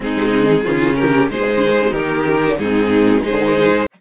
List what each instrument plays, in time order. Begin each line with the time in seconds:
0.00 cello G#3, viola C4, violin D#4 G#4
0.63 cello C#3, viola C#4, violin F4
0.95 violin G4 A#4
1.29 cello G#3, viola D#4, violin G#4 C5
1.92 cello D#3, violin G4 A#4
2.58 cello G#2, viola C4, violin D#4 G#4
3.22 cello G#3, viola D#4, violin G#4 C5